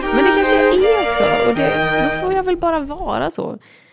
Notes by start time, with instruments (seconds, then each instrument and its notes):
0.00 cello D#4, viola G4, violin A#4 G5
0.40 viola G#4, violin C5
0.79 cello A#3, viola A#4, violin D5 F5
1.54 cello D#3, violin D#5 G5